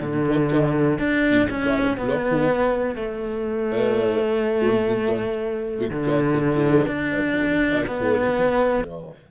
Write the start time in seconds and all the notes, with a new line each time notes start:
0.00 D3
0.98 D4
1.49 C#4
1.97 B3
2.95 A3
5.90 D3
6.86 D4
7.86 B3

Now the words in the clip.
diesen Podcast, ziehen gerade einen Blog hoch äh, und sind sonst begeisterte Alkoholiker. Alkoholiker. ja,